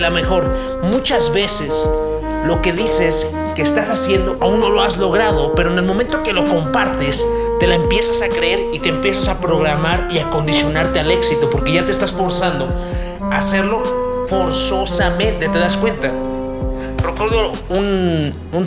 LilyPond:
\new Staff \with { instrumentName = "bassoon" } { \time 4/4 \tempo 4 = 109 c'2 ais8 gis8 dis4 | dis'4 dis4 dis'8 d'8 c'4 | ais4 dis2 dis'8 d'8 | c'4 ais2. |
c'4 f4 f'8 e'8 d'8 c'8 | ais4 c'4 f2 | g4 b4 c'4 f4 | g4 c2. | }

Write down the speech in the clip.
lo mejor muchas veces lo que dices estás haciendo aún no lo has logrado, pero en el momento que lo compartes, te la empiezas a creer y te empiezas a programar y a condicionarte al éxito, porque ya te estás forzando a hacerlo forzosamente, ¿te das cuenta? Recuerdo un, un,